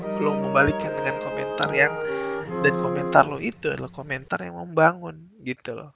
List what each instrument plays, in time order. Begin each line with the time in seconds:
0.00 double bass G3, trombone D#4, saxophone A#4, clarinet D#5
0.40 clarinet C#5
0.83 double bass G#3, clarinet C5
1.24 saxophone G#4
1.64 double bass D#3, clarinet A#4
2.04 trombone C#4, saxophone G4
2.45 double bass F3, trombone C4, saxophone F4, clarinet G#4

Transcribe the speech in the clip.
lo membalikkan dengan komentar yang dan komentar lo itu adalah komentar yang membangun gitu loh.